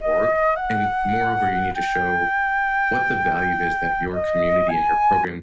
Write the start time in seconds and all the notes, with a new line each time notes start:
0.00 D#5
0.55 F#5
1.74 G5
4.12 D#5
4.68 G#5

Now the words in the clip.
org. And moreover, you need to show what the value is that your community and your program